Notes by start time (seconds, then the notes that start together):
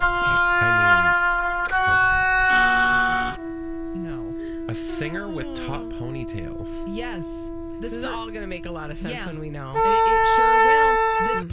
0.00 F4
1.69 F#4
3.36 E4
9.74 A4